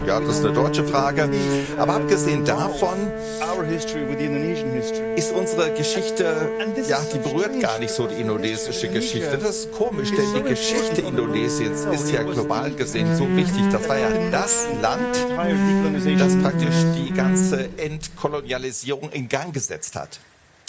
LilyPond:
\new Staff \with { instrumentName = "cello" } { \time 4/4 \tempo 4 = 109 d2 cis4 d4~ | d4 a2.~ | a1~ | a1~ |
a2 gis4 a4 | d2.~ d8 e8 | fis8 g8 a4 ais4 b4 | g4 fis4 e4 fis4 | }